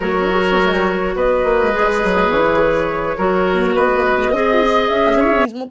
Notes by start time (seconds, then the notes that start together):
0.00 F#3 F#4 A#4 C#5
1.15 B3 B4 D#5
1.44 A#3
1.73 G#3 G#4
2.03 F#3
2.29 E3 C#5
3.17 F#3 F#4 A#4
3.74 B3 B4 D#5
4.31 C4 G#4 D#5
4.89 C#4 E5
5.19 C#5